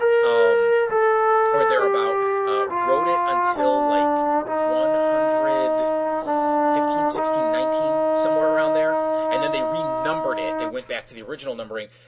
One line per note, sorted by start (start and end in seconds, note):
0.00 0.90 A#4
0.90 1.79 A4
1.79 2.69 G4
2.69 3.56 F4
3.56 4.45 D4
4.46 6.25 D#4
6.25 7.14 D4
7.16 10.74 D#4